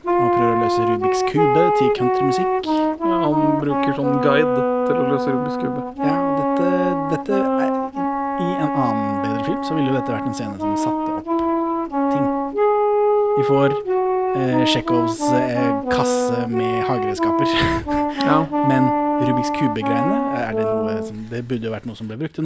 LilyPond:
\new Staff \with { instrumentName = "saxophone" } { \time 4/4 \tempo 4 = 91 f'4. fis'8 gis'4 fis'4 | dis'8 e'8 dis'8 cis'8 b2~ | b4 cis'2 c'4 | cis'1 |
dis'4 e'4 cis'4 gis'4~ | gis'4 fis'4 dis'8 e'8 d'8 cis'8 | b4 fis'4 e'4 d'8 cis'8 | d'2 cis'4 a4 | }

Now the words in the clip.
og prøver å løse Rubiks kube til countrymusikk. Ja, han bruker sånn guide til å løse Rubiks kube. Ja, og dette, dette er, I en annen bedre film så ville jo dette vært en scene som satte opp ting. Vi får eh, Tsjekhovs eh, kasse med hageredskaper. Ja. Men Rubiks kube-greiene, er det noe som Det burde jo vært noe som ble brukt til